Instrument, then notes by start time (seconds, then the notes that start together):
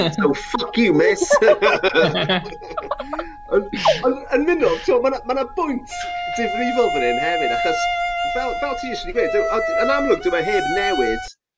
violin
0.00 G#5
5.90 F5
9.15 E5
10.20 F#5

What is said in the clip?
so, fuck you, miss. Yn mynd o, mae yna bwynt difrifol fan hyn hefyd, achos fel, fel ti eisiau wedi gweud, yn amlwg dwi'n heb newid